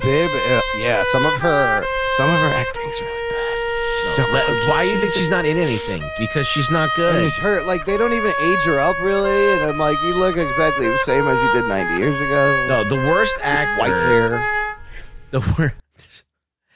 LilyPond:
\new Staff \with { instrumentName = "oboe" } { \time 4/4 \tempo 4 = 130 c''2 b'4 g'4 | c''2 ais'2~ | ais'1~ | ais'4 dis''2.~ |
dis''4 cis''2. | c''4 dis''4. cis''4 c''8 | ais'4. gis'8 cis''2 | c''4 gis'4 ais'4 gis'4 | }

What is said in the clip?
Bibb, uh, yeah, some of her some of her acting's really bad. It's No, so Le- why do you think she's not in anything? Because she's not And good. it's her like they don't even age her up really, and I'm like, you look exactly the same as you did 90 years ago. No, the worst Just actor. white hair. the worst.